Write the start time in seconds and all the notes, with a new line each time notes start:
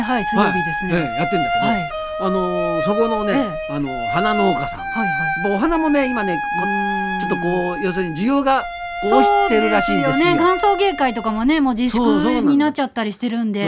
0.00 G#5
0.98 F5
1.90 D#5
3.85 F5
4.77 G5
5.71 G#5
8.56 F5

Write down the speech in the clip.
はい水曜日ですね、はい。ええやってんだけど、はい。あのーそこのね、ええ。あの花農家さん、はいはい。お花もね今ねこちょっとこう要するに需要がこう落ちてるらしいんですよ。そうですよね。歓送迎会とかもねもう自粛になっちゃったりしてるんで。